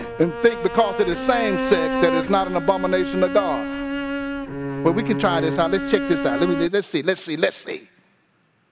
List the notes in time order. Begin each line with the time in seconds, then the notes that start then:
0.00 A#3
1.14 C4
2.25 C#4
4.48 C#3
5.59 C#4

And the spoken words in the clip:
and think because it is same sex that it's not an abomination to God. Well, we can try this out. Let's check this out. Let me let's see, let's see, let's see.